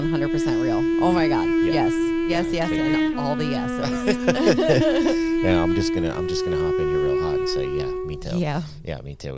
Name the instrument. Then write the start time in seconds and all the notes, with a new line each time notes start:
viola
0.00 E4
2.61 D#4
3.12 B3
4.69 E4
6.13 F#4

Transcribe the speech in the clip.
100% real. Oh my God. Yeah. Yes. Yeah, Yes, I yes. figured. And all the yeses. yeah, I'm just gonna I'm just gonna hop in here real hot and say, yeah, me too. Yeah. yeah, me too.